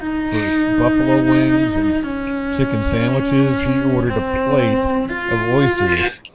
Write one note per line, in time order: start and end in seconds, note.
0.00 2.03 D#4
2.03 4.06 C#4
4.09 5.09 C4
5.09 6.08 F4